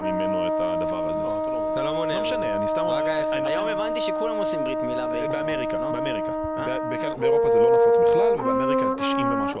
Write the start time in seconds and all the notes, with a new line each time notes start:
0.00 D#4
7.18 A#3
8.41 C4
8.96 C#4